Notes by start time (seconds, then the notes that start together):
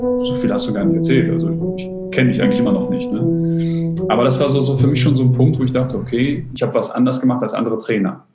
0.00 B3
0.80 E3
1.60 F#3
2.39 B3
3.18 E3
3.97 F#3
4.77 B2